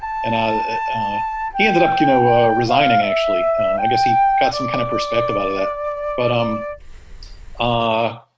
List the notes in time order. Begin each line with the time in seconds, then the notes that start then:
0.00 A5
1.53 G5
2.67 F5
3.02 E5
3.77 G5
4.51 D5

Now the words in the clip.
and uh, uh, he ended up, you know, uh, resigning. Actually, uh, I guess he got some kind of perspective out of that. But um, uh,